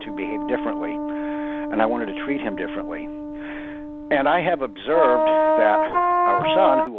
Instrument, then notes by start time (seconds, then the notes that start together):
trombone
0.00 D4
4.91 D#4
5.93 F4
6.41 D#4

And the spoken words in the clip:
to behave differently, and I wanted to treat him differently. And I have observed that our son, who